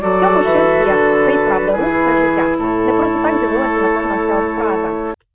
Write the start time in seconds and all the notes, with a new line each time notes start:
0.00 F#3 F#4 A4 D5
0.43 E3 E5
0.84 D3 B4
1.72 E3 E4 G#4
2.57 A2 A4 C#5
3.44 A3